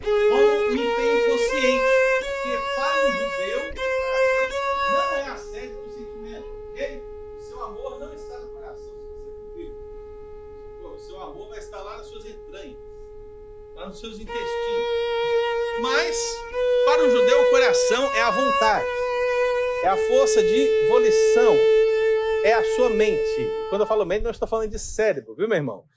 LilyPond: \new Staff \with { instrumentName = "violin" } { \time 4/4 \tempo 4 = 80 gis'4 ais'4 c''4 cis''4~ | cis''4 c''4 cis''4 gis'4~ | gis'1~ | gis'1~ |
gis'2. ais'4~ | ais'2 b'2 | cis''4 b'4. a'4.~ | a'1 | }